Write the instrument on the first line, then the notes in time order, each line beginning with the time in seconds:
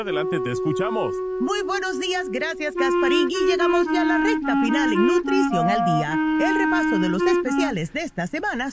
clarinet
0.00 F#4
2.74 F4
3.31 F#4
3.57 F4
3.85 D#4
4.40 C#4
4.67 D#4
4.93 F4
5.23 C#4
5.49 A#3
6.08 D#4
7.16 F4
7.43 C#4